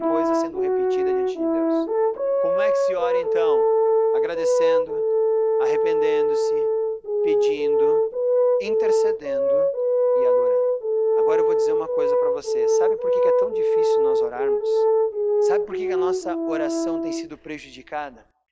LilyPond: \new Staff \with { instrumentName = "horn" } { \time 4/4 \tempo 4 = 111 e'4 fis'4. e'4 a'8 | cis''4. b'8 a'2 | b'4 a'2.~ | a'4 gis'4 a'4 b'4 |
a'4 cis''4 b'2 | a'2 b'4 a'4 | b'4 a'4. gis'8 a'4 | gis'4 fis'4 e'2 | }